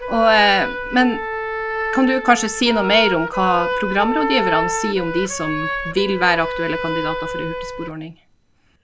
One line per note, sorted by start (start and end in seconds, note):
0.00 0.99 B4
0.99 2.64 A4
2.64 3.30 A#4
3.32 3.97 B4
3.97 4.95 A4
4.95 5.28 B4
5.28 5.94 C#5
5.95 7.91 B4